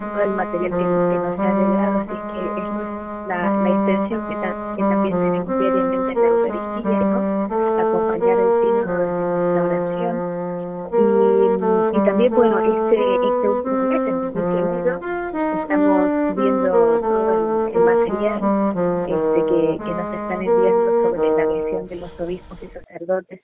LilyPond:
\new Staff \with { instrumentName = "bassoon" } { \time 4/4 \tempo 4 = 88 gis4 f4 g4 gis4~ | gis4 g4 gis4 g8 f8 | c'4 ais8 gis8 g4 a4 | ais4 f2. |
ais4 a8 g8 a4 b4 | c'4 f4 f'8 dis'8 d'4 | c'8 ais8 a4 ais8 gis8 g8 f8 | dis4 gis4 ais4 dis4 | }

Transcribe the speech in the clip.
todo el material que, nos ha llegado, así que es la, intención que también tenemos diariamente en la Eucaristía, ¿no? Acompañar el sínodo desde nuestra oración. Y, y también, bueno, este, este último mes, el mes misionero, estamos viendo todo el, material este, que, que, nos están enviando sobre la misión de los obispos y sacerdotes